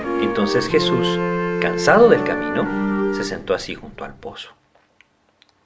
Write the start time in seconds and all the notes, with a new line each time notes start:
0.00 A#3 C#4 F4 C#5
0.34 D#4 G4
0.68 F3 F4 A4 C5
2.01 F#3 D4 D5
2.64 G3 G4 A#4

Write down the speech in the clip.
Entonces Jesús, cansado del camino, se sentó así junto al pozo.